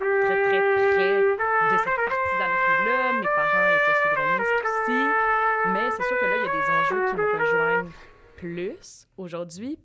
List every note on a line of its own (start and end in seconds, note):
0.00 1.38 G4
1.38 1.84 A4
1.86 1.97 C5
1.97 2.09 A#4
2.09 3.23 C5
3.23 4.16 D5
4.16 4.38 C5
4.38 4.62 A#4
4.63 5.99 A4
5.99 6.45 B4
6.46 6.90 C#5
6.90 7.13 F#4
7.17 7.39 G#4
7.39 7.85 A#4